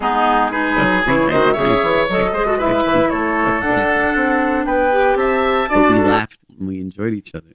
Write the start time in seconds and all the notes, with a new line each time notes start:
0.00 G#3 B3 D#4 G#4
0.51 D#4 G#4 B4
0.78 F#3
1.04 E3 E4 C#5
1.28 D#3 F#4 C5 D#5
1.53 C#3 G#4 C#5 E5
1.82 E3
2.09 F#3 A4 D#5
2.32 G#3 G#4 C5
2.46 F#4 A4
2.57 E4 B4 E5
2.85 E3
3.09 A3 A4 C#5
3.61 D4 F#5
4.15 C4
4.65 B3 B4 G5
4.91 G4
5.15 C4 E5 A5
5.69 D4 F#4 D5
5.97 A4